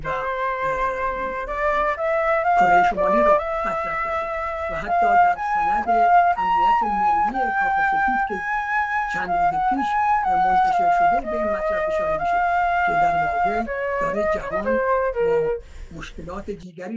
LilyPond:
\new Staff \with { instrumentName = "flute" } { \time 4/4 \tempo 4 = 123 c''2. d''4 | e''4 f''4 d''4 e''4~ | e''2 f''4 gis''4 | f''4 ais''4 gis''4 g''4~ |
g''4 gis''2 f''8 fis''8 | gis''4 fis''4 f''4 dis''4~ | dis''4 f''2. | cis''4 dis''8 cis''16 dis''16 c''4 ais'4 | }